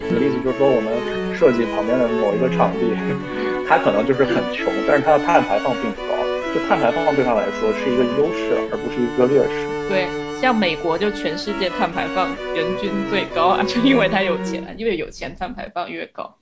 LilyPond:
<<
  \new Staff \with { instrumentName = "violin" } { \time 4/4 \tempo 4 = 131 a'4 cis''4 dis''4 e''8 dis''8 | cis''4. b'8 a'8 gis'8 fis'4 | cis''4 d''4 e''4 fis''4~ | fis''4 d''4 e''4 fis''4 |
e''4 d''4 cis''4 fis''4~ | fis''1~ | fis''4 e''4 fis''4 d''4 | e''4 d''8 cis''2~ cis''8 | }
  \new Staff \with { instrumentName = "violin" } { \time 4/4 e'4 a'2 b'4~ | b'8 a'8 gis'4 fis'2~ | fis'2 a'4. b'8 | cis''4 b'4. a'4. |
b'2 a'2~ | a'1~ | a'4 ais'8 b'8 cis''4 b'4~ | b'8 ais'8 b'2 ais'4 | }
  \new Staff \with { instrumentName = "viola" } { \time 4/4 cis'4 e'4 fis'4 e'4~ | e'8 fis'8 cis'2 d'4 | cis'4 b4 e'4 d'4 | cis'4 fis'4 e'4 d'8 cis'8 |
b2 e'4 d'4~ | d'1~ | d'4 e'8 d'8 cis'4 fis'4 | e'4 fis'4 g'4 fis'8 e'8 | }
  \new Staff \with { instrumentName = "cello" } { \time 4/4 a,4 a4 gis8 fis8 gis4 | a4 f4 fis4 b4 | ais4 b4 cis'4 d'4 | ais4 b4 cis'4 d'4 |
gis2 a4 d4~ | d1 | d'4 cis'8 b8 ais4 b8 b,8 | cis4 b,4 e4 fis4 | }
>>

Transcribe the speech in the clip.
举个例子就是说，我们设计旁边的某一个场地，它可能就是很穷，但是它的碳排放并不高。就碳排放对他来说是一个优势，而不是一个劣势。对，像美国就全世界碳排放人均最高啊，就因为他有钱，因为有钱碳排放越高。